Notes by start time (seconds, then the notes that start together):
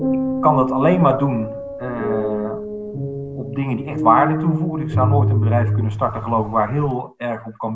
0.00 C4
0.94 C#4
1.98 G#3
2.94 C#3
3.92 D#3
4.92 G#2